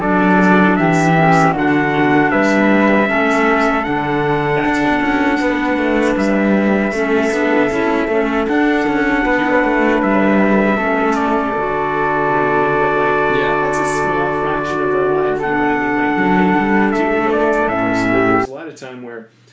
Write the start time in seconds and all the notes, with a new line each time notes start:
0.00 F#3 D4 A4 D5
0.76 E3 G4 E5
1.16 C#4
1.53 D3 D4 F#4 F#5
2.30 G3 B4 E5
3.06 A3 C#4 A4
3.84 D3 D4 F#5
4.64 D4
5.00 C#4
5.40 B3 B4
5.77 A3
6.17 G3 E5
6.91 A3 C#4 A4
7.31 B3 D4
7.70 C#4 E4
8.08 A3 C#4
8.47 D4 F#5
8.86 C#4
9.24 B3 B4
9.64 A3
10.02 G3 E5
10.76 A3 C#4 A4
11.15 D5
11.56 D3 F#4
14.63 F#4
15.38 D4 A4 F#5
16.16 F#3
16.58 G3
16.91 A3 E5
17.32 D5
17.67 A2 C#4 E5
18.12 G4